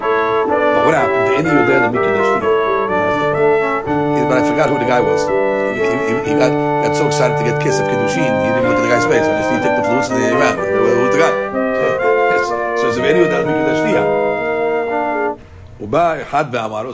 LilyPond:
<<
  \new Staff \with { instrumentName = "trumpet" } { \time 4/4 \tempo 4 = 125 cis''4 d''4 e''4 f''4 | e''4 cis''4 d''4 e''4 | fis''2. e''4~ | e''4 fis''2. |
g''2 f''4 g''4~ | g''8 f''8 dis''4 d''2 | dis''4 f''4 d''4 dis''4 | fis''4 f''2. | }
  \new Staff \with { instrumentName = "horn" } { \time 4/4 a'2 g'4 f'4 | ais'4 a'2.~ | a'2 b'2 | a'1 |
b'4 c''4. ais'4 c''8 | d''4 g'8 a'8 b'2 | c''2 ais'2~ | ais'4 b'4 ais'4. gis'8 | }
  \new Staff \with { instrumentName = "trombone" } { \time 4/4 e'4 d'4 e'4 a'8 d'8 | g'8 f'8 e'4 d'4. cis'8 | d'1 | cis'4 d'2.~ |
d'4 dis'4 f'4 dis'4 | d'4 dis'8 f'8 g'2~ | g'4 f'2 ais4 | dis'2. d'4 | }
  \new Staff \with { instrumentName = "tuba" } { \time 4/4 a4 b4 cis'4 d'8 ais8 | g4 a8 g8 fis8 d8 a4 | d4 d'8 cis'8 b8 a8 g4 | a4 d2. |
g4 c'4 d'4 dis'4 | b4 c'4 g2 | c'8 ais8 a4 ais4 fis8 f8 | dis4 gis4 ais2 | }
>>